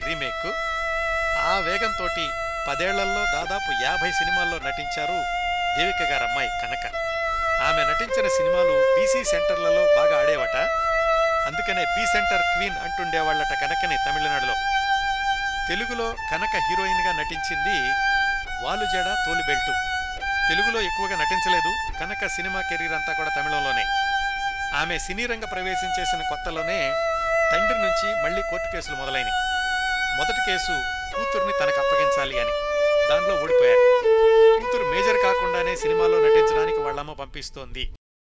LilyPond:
\new Staff \with { instrumentName = "violin" } { \time 4/4 \tempo 4 = 52 e''2~ e''8 f''8 g''4 | f''2 e''4 c''4 | d''4 e''4 f''4 g''4~ | g''2 a''4 g''4 |
fis''4. g''8 a''4 g''4~ | g''2 fis''4 e''4~ | e''4 fis''2 cis''4 | d''4 b'8 a'8 b'4 a'4 | }